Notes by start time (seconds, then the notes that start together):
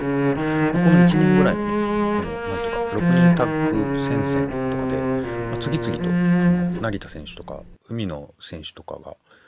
0.00 C#3
0.36 D#3
0.73 F3
1.13 F#3
1.48 G#3
2.23 A#3
3.00 F3
3.36 D#3
3.74 C#3
4.49 C3
5.24 A#2
5.99 F3